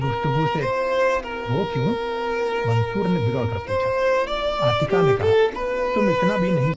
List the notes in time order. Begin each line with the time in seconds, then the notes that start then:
0.00 A#4
0.61 C5
1.22 A#4
3.67 C5
4.27 D5
4.89 G4
5.21 A4
5.54 B4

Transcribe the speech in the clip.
گفتگو سے۔ وہ کیوں؟ منصور نے بگڑ کر پوچھا۔ آتکا نے کہا تم اتنا بھی نہیں